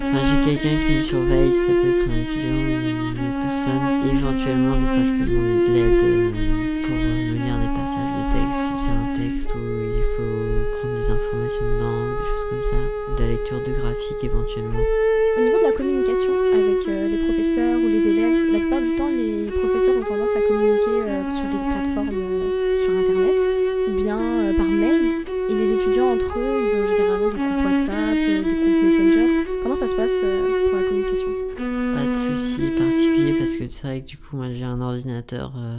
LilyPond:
\new Staff \with { instrumentName = "viola" } { \time 4/4 \tempo 4 = 57 cis'8 dis'8 f'4 dis'4 cis'4 | c'4 f'4 dis'4 cis'4~ | cis'4 gis'2.~ | gis'2 a'4 fis'4 |
e'2~ e'8 fis'8 gis'4 | cis'4 fis'2 e'4 | fis'4 gis'4 cis'8 dis'8 e'4 | fis'2 b4 e'4 | }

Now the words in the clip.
Enfin, j'ai quelqu'un qui me surveille, ça peut être un étudiant ou une autre personne. Et éventuellement, des fois, je peux demander de l'aide euh, pour euh, me lire des passages de texte si c'est un texte où il faut prendre des informations dedans ou des choses comme ça. De la lecture de graphique éventuellement. Au niveau de la communication avec euh, les professeurs ou les élèves, la plupart du temps, les professeurs ont tendance à communiquer euh, sur des plateformes euh, sur Internet ou bien par mail. Et les étudiants entre eux, ils ont généralement des groupes WhatsApp, des groupes Messenger. Comment ça se passe pour la communication? Pas de souci particulier parce que c'est vrai que du coup, moi j'ai un ordinateur